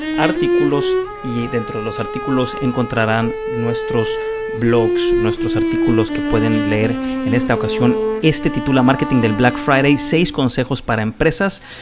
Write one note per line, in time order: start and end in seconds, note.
0.00 0.35 D#4
0.35 0.70 F4
0.70 1.05 F#4
1.05 3.19 G#4
3.19 4.62 A4
4.64 5.36 F4
5.37 6.08 E4
6.08 6.78 D4
6.78 7.49 C4
7.50 8.21 A3
8.22 10.37 D4